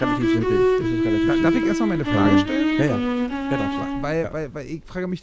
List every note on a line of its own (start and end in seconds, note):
0.00 0.21 D4
0.21 0.41 E4
0.41 0.80 F#4
0.80 2.03 E4
2.04 2.45 D4
2.45 2.87 D#4
2.88 3.29 B3
3.29 4.11 C#4